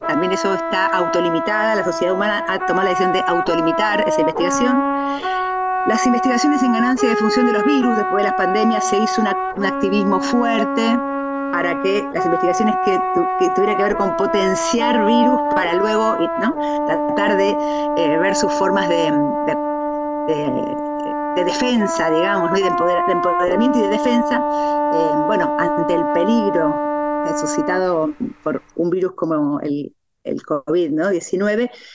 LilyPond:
\new Staff \with { instrumentName = "trombone" } { \time 4/4 \tempo 4 = 69 e'2. fis'4 | e'8 dis'8 cis'4 fis'2 | gis'4 fis'2 cis'4~ | cis'2 fis'2 |
e'4 d'4 e'4 d'4~ | d'1~ | d'4 e'4 f'4 d'4~ | d'1 | }